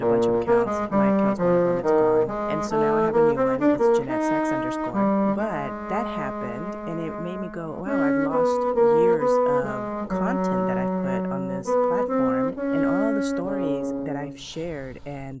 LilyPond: \new Staff \with { instrumentName = "bassoon" } { \time 4/4 \tempo 4 = 134 ais,4 ais8 gis8 g4 f4 | dis4 gis4 a4 ais8 c'8 | d'8 ais8 dis'2 g4 | gis1~ |
gis4. cis'4 b4 ais8~ | ais8 b4 gis4 fis4.~ | fis2 b4 c'4 | cis'2 cis2 | }